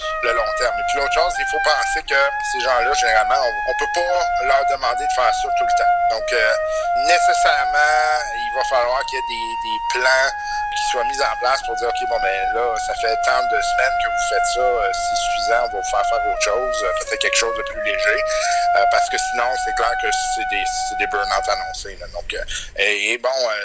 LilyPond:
\new Staff \with { instrumentName = "flute" } { \time 4/4 \tempo 4 = 88 dis''4 f''4 g''4 gis''4 | fis''4 gis''4 f''4 fis''4 | f''4 dis''4 f''4 fis''4 | gis''4 ais''2 gis''4~ |
gis''4 fis''2 f''4~ | f''2. fis''8 f''8 | dis''4 cis''4 dis''4 f''4 | fis''1 | }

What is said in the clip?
le long terme. Et puis l'autre chose, il faut penser que ces gens-là, généralement, on, ne peut pas leur demander de faire ça tout le temps. Donc, euh, nécessairement, il va falloir qu'il y ait des, plans qui soient mis en place pour dire, OK, bon, ben là, ça fait tant de semaines que vous faites ça, c'est suffisant, on va vous faire faire autre chose, peut-être quelque chose de plus léger, parce que sinon, c'est clair que c'est des, des burn-out annoncés. Donc, et, bon,